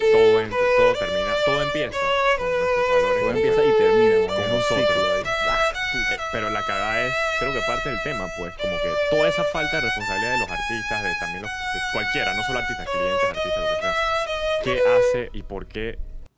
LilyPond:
\new Staff \with { instrumentName = "violin" } { \time 4/4 \tempo 4 = 126 a'4 b'4 d''2 | cis''4 b'2 a'4~ | a'4 d''2 e''4 | fis''4 e''2.~ |
e''2 d''2 | fis''4 a''4 gis''2 | fis''2. cis''4 | dis''4 e''4 dis''8. cis''16 b'4 | }